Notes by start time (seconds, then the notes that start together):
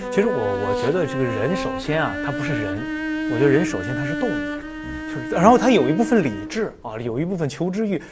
0.00 B3
0.92 C4
1.86 D4
2.77 D#4
3.68 D4
4.61 D#4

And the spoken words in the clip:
其实我我觉得这个人首先啊，他不是人，我觉得人首先他是动物，就是，然后他有一部分理智啊，有一部分求知欲。